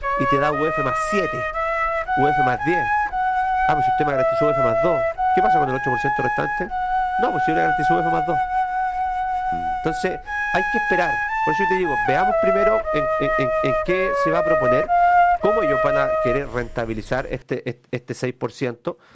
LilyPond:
\new Staff \with { instrumentName = "flute" } { \time 4/4 \tempo 4 = 117 cis''4 dis''2 e''4 | fis''4 gis''4 fis''2 | e''2 fis''4 gis''4~ | gis''4 fis''2.~ |
fis''1 | gis''2 a''4 gis''8 fis''8 | e''4 dis''2 cis''4 | dis''4 f''4 dis''2 | }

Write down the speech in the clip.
y te da UF más 7, UF más 10. Ah, pues si usted me garantizó UF más 2, ¿qué pasa con el 8% restante? No, pues yo le garantizo UF más 2. Entonces, hay que esperar. Por eso yo te digo, veamos primero en, qué se va a proponer, cómo ellos van a querer rentabilizar este, este, 6%,